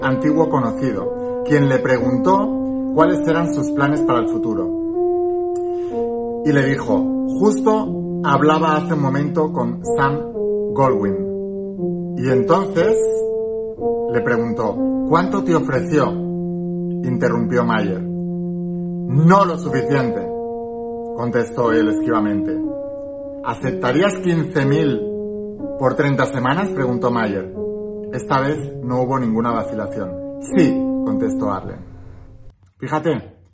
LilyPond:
\new Staff \with { instrumentName = "tuba" } { \time 4/4 \tempo 4 = 61 c'4 b4 c'4 d'4 | e'4 f'4 ais4 c'4 | f2 ais8 gis8 g4 | f8 g8 a4 ais4 c'4 |
f1 | ais2 dis'4 cis'4 | fis4 gis4 cis'4 fis4 | gis4 cis4 cis'4 c'4 | }